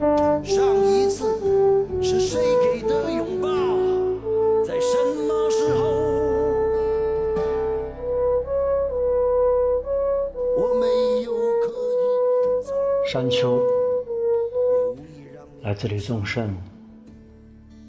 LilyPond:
\new Staff \with { instrumentName = "horn" } { \time 4/4 \tempo 4 = 128 d'4 g'4. a'8 g'4 | fis'4 b'4 a'8 e'8 fis'4~ | fis'4 a'4 b'4 a'4~ | a'1~ |
a'4 b'4 cis''4 b'4~ | b'4 cis''4 b'2 | ais'4 b'2 cis''4 | b'2 ais'4 b'4 | }